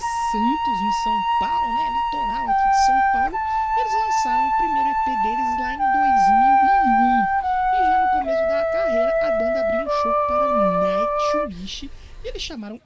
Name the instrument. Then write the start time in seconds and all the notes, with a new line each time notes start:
flute
0.00 A#5
2.47 G5
3.32 A5
5.77 G5
7.41 F#5
8.23 E5
9.85 D5